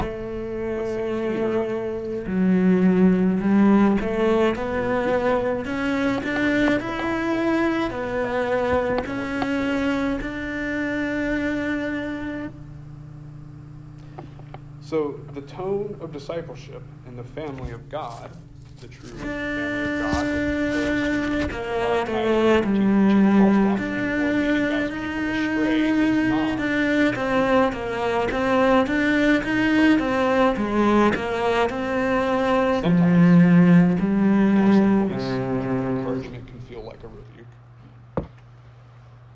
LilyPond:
\new Staff \with { instrumentName = "cello" } { \time 4/4 \tempo 4 = 53 a2 fis4 g8 a8 | b4 cis'8 d'8 e'4 b4 | cis'4 d'2 d4~ | d1~ |
d4 d'2 ais8 a8 | g4 d'4 dis'4. d'8 | c'8 ais8 c'8 d'8 dis'8 c'8 gis8 ais8 | c'4 f4 g4 c4 | }